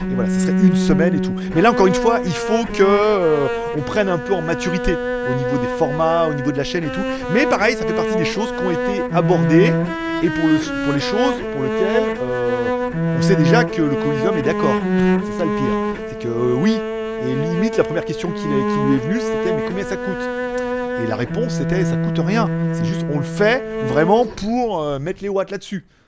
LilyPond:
\new Staff \with { instrumentName = "cello" } { \time 4/4 \tempo 4 = 79 fis2 b4 ais8 gis8 | ais4 b2.~ | b4 c'8 b8 a4 b4 | e4 e'8 dis'8 cis'8 b8 a4 |
b4 e4 a4 gis8 fis8 | gis4 a2. | gis4 a4 b2 | e2. a4 | }